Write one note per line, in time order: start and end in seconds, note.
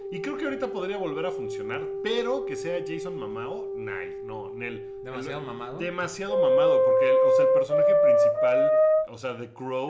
0.00 6.28 G4
6.29 7.68 C5
7.69 8.34 D5
8.34 9.04 D#5